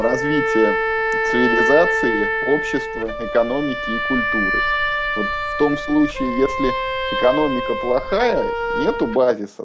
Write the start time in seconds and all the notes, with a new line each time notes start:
0.00 A4
3.07 D5
6.14 C5
8.17 A#4